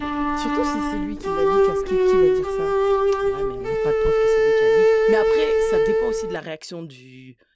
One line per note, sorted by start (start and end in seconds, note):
0.00 1.17 D4
1.23 1.84 G4
1.87 2.43 F#4
2.43 3.64 G4
3.64 6.36 A4